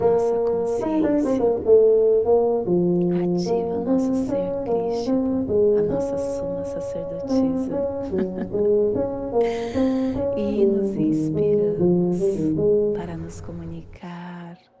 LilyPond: \new Staff \with { instrumentName = "tuba" } { \time 4/4 \tempo 4 = 148 ais2 dis'8 d'8 c'8 ais8 | a4. ais4 f4.~ | f8 ais4 c'4 cis'4 ais8~ | ais8 c'4 gis4 cis'4.~ |
cis'2 c'4 cis'4 | fis4 gis4 cis'4 ais4 | c'4 cis'4 g4 dis4 | gis4 f4 g8 dis8 gis4 | }